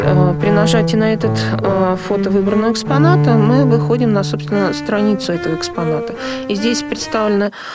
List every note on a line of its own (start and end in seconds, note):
0.01 0.41 D3
0.41 1.22 E3
1.22 1.63 A2
1.67 2.08 F#3
2.08 2.45 G3
2.45 2.86 A3
2.86 4.51 D3
4.52 4.92 D4
4.92 5.33 C4
5.33 5.74 F4
5.74 6.15 A#3
6.16 6.57 C4
6.57 6.98 D4
7.02 7.41 D#4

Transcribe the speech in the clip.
Э, при нажатии на этот э, фото выбранного экспоната мы выходим на, собственно, страницу этого экспоната. И здесь представлена